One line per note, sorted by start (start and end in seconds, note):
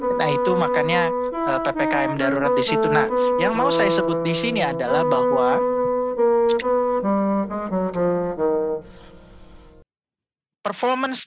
0.00 1.31 B3
1.31 1.74 E4
1.74 2.17 D#4
2.17 2.39 C#4
2.42 2.64 B3
2.66 3.07 A3
3.07 3.51 B3
3.53 4.84 E3
4.84 6.15 B3
6.15 6.60 A#3
6.61 7.02 B3
7.02 7.46 G3
7.49 7.69 G#3
7.69 7.92 F#3
7.93 8.35 F3
8.35 8.80 D#3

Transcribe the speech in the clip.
Nah itu makanya Eh, ppkm darurat di situ. Nah, yang mau saya sebut di sini adalah bahwa performance